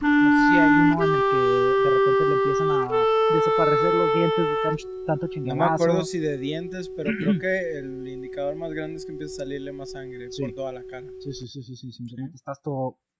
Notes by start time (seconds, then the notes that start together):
0.01 D4
0.97 G4
2.89 A4
4.76 F#4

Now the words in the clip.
no sé si hay uno en el que de repente le empiezan a desaparecer los dientes de tan, tanto No chingadazo. me acuerdo si de dientes, pero creo que el indicador más grande es que empieza a salirle más sangre Sí. por toda la cara. Sí, sí, sí, sí, sí, simplemente estás todo